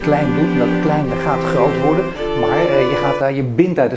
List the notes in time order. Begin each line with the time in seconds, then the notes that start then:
0.00 F3 B3 D4 G4
1.04 E3 C4 G4 C5
2.13 D3 F4 A4 D5
2.70 B4